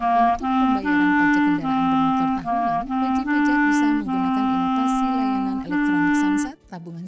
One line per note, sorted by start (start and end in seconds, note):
0.00 0.37 A#3
0.40 0.81 C4
0.82 1.60 D4
1.60 2.41 C4
2.43 2.83 A#3
2.86 3.24 C4
3.24 4.04 D4
4.04 5.66 C4
5.68 6.49 D4